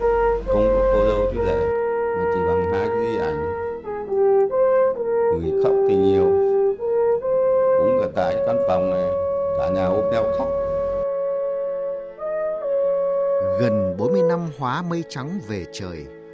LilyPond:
\new Staff \with { instrumentName = "horn" } { \time 4/4 \tempo 4 = 133 ais'4 c''2 ais'4~ | ais'1~ | ais'8 gis'8 g'4 c''4 ais'4 | g'2. ais'4 |
c''2 cis''2~ | cis''1~ | cis''2. dis''4 | cis''2. b'4 | }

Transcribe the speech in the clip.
không có cô dâu chú rể mà chỉ bằng hai cái di ảnh. Người khóc thì nhiều cũng cả tại căn phòng này cả nhà ôm nhau khóc. Gần 40 năm hóa mây trắng về trời